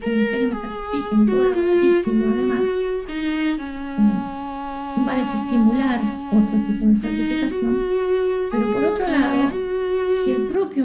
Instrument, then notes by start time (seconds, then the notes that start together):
viola
0.01 A#4
0.52 G#4
1.27 F#4
1.54 F4
2.03 F#4
3.08 D#4
3.58 C#4
7.02 D#4
7.50 F#4
8.51 G#4
9.07 C#4
9.51 F#4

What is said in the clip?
que el ministerio me certifique, me cobra baratísimo además. Eh, va a desestimular otro tipo de certificación, pero por otro lado, si el propio